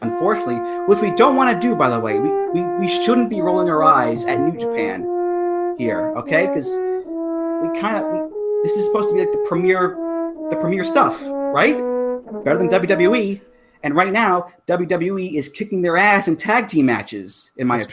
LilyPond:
\new Staff \with { instrumentName = "horn" } { \time 4/4 \tempo 4 = 145 f'1~ | f'4 g'4 f'2 | dis'4 cis'8 dis'8 f'4 ais4 | f'2 dis'4 cis'4 |
fis'4 e'2 dis'4 | gis'2. fis'4 | e'4 dis'4 e'4 cis'4 | b4. ais16 gis16 ais4 dis'4 | }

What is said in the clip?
Unfortunately, which we don't want to do. By the way, we we we shouldn't be rolling our eyes at New Japan here, okay? Because we kind of we this is supposed to be like the premier the premier stuff, right? Better than WWE. And right now, WWE is kicking their ass in tag team matches, in my That's